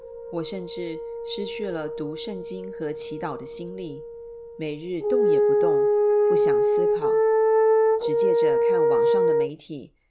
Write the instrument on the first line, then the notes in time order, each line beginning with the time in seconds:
horn
0.00 A#4
5.00 G#4
7.00 A4
8.01 A#4